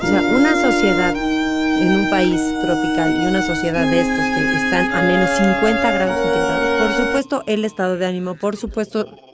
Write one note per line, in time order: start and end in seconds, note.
0.00 1.16 D4
0.00 1.16 F4
0.00 3.75 A#4
0.00 1.14 F5
1.14 4.88 D#4
1.14 3.75 D#4
1.14 2.30 G5
2.32 3.73 F#5
3.73 4.90 C4
3.73 6.06 G#4
3.73 4.88 G#5
4.88 7.19 C#4
4.88 6.05 C#4
4.88 6.06 F5
6.06 7.19 A#3
6.06 7.19 A#4
6.06 7.19 F#5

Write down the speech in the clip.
O sea, mismo. una sociedad en un país tropical y una sociedad de estos que están a menos 50 grados centígrados, por supuesto el estado de ánimo, por supuesto